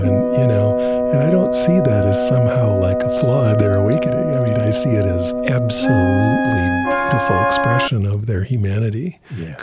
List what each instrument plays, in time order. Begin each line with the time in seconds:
0.00 tuba B3, trombone F#4, horn D#5, trumpet F#5
5.80 tuba C4, trumpet G#5
6.84 tuba C#4, trombone F4, horn C#5